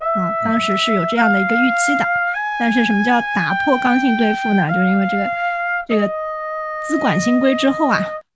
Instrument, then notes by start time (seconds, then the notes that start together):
trumpet
0.00 E5
1.16 F5
2.34 G#5
3.49 G5
4.68 F5
5.89 D#5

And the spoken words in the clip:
啊，当时是有这样的一个预期的，但是什么叫打破刚性兑付呢？就是因为这个这个资管新规之后啊，